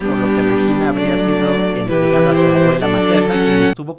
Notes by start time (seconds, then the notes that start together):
0.00 G3 B3 D4 G4
0.93 F#3 A3 D5
1.86 E3 E4 G4 B4
2.32 C5
2.79 F#3 D4 A4 D5
3.30 C#4 F#5